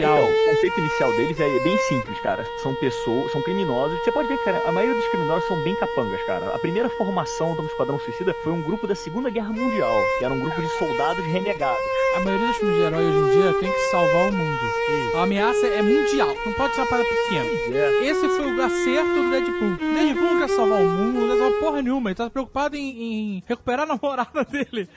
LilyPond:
\new Staff \with { instrumentName = "violin" } { \time 4/4 \tempo 4 = 88 a'4 ais'4 c''4 ais'4~ | ais'1~ | ais'1~ | ais'2 c''4 ais'4~ |
ais'4 c''4 ais'8 gis'8 g'4 | c''4 ais'4. gis'4. | ais'2 gis'8 fis'8 f'4~ | f'4 dis'8 f'8 g'4 gis'4 | }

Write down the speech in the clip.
então, o conceito inicial deles é bem simples, cara. São pessoas, são criminosos. Você pode ver que, cara, a maioria dos criminosos são bem capangas, cara. A primeira formação do Esquadrão Suicida foi um grupo da Segunda Guerra Mundial, que era um grupo de soldados renegados. A maioria dos filmes de herói hoje em dia tem que salvar o mundo. Isso. A ameaça é mundial, não pode ser uma parada pequena. Pois é. Esse foi o acerto do Deadpool. O Deadpool não quer salvar o mundo, não quer salvar porra nenhuma. Ele tá preocupado em, em recuperar a namorada dele.